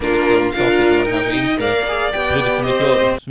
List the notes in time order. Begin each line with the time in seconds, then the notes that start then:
0.00 A#3 D4 F4 A#4
0.51 D4 F4 A#4 F5
1.04 D#4 G5
1.32 D#5
1.58 A#3 A#4 D5 F5
1.87 G#4
2.12 B3 G4 G5
2.62 C4 C5 D#5